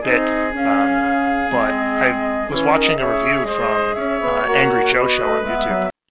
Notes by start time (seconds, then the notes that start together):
0.00 C4 D#4 G#4 D#5
0.52 C#4 F5
0.99 C#3
1.48 G#3 C4 D#5
2.47 E3 C#4 C#5
2.72 D#3 D#5
2.96 C#3 G#4 C#5 E5
3.43 G#3 C5 D#5
3.94 C#4 C#5 E5
4.20 B3
4.44 A#3 F#4 F#5
4.94 B3 B4 D#5
5.22 A3
5.41 G#3 B3 E5
5.68 F#3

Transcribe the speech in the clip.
bit. Um, but I was watching a review from uh, Angry Joe Show on YouTube,